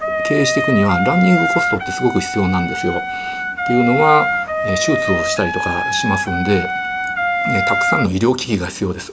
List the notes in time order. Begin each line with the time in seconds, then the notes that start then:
0.00 D#5
0.88 F5
1.79 F#5
3.56 F5
4.47 D#5
5.36 G#5
6.26 F#5
7.16 F5